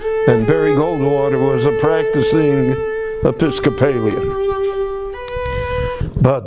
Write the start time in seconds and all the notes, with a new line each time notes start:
0.00 A4
0.42 G#4
0.81 A4
3.42 G4
5.13 B4